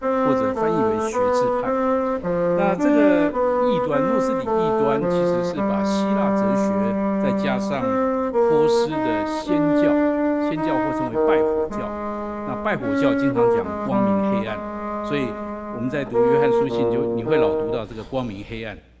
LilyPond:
\new Staff \with { instrumentName = "bassoon" } { \time 4/4 \tempo 4 = 108 c'4 a4 b4 c'4 | f4 d'4 b4 c'4 | a4 f4 g2~ | g2 c'4 ais4 |
dis'4 d'2 dis'4 | dis4 gis2 cis'4 | ais8 gis8 g4 gis2~ | gis4 ais4 ais,4 dis4 | }